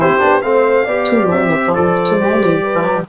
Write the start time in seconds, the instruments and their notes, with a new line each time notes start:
0.00 tuba C4, trombone E4, horn G4, trumpet C5
0.19 tuba B3, trombone D4
0.41 tuba A3, trombone C4, horn C5, trumpet F5
0.84 tuba B3, trombone G4, horn D5
1.30 tuba C4, trumpet E5
1.52 horn C5
1.73 tuba F3, trombone A4, trumpet D5
2.20 tuba G3, trombone G4
2.61 horn B4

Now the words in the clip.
tout le monde a peur, tout le monde a eu peur.